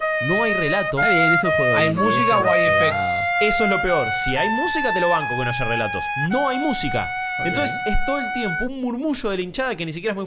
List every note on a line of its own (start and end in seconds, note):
0.00 0.96 D#5
0.96 1.43 F5
1.43 1.92 D#5
1.96 2.43 C#5
2.43 2.91 D#5
2.91 3.86 F5
3.86 4.34 F#5
4.35 5.19 A5
5.19 6.28 G#5
6.29 8.69 F#5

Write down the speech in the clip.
No hay relato. Está bien, es un juego. ¿Hay música eso o hay effects? Eso es lo peor. Si hay música, te lo banco que no haya relatos. No hay música. Entonces es todo el tiempo un murmullo de la hinchada que ni siquiera es muy